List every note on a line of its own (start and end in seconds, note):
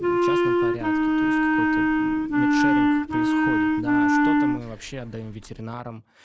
0.00 0.76 F4
0.80 2.29 D#4
2.29 3.04 D4
3.08 3.82 D#4
3.82 4.58 D4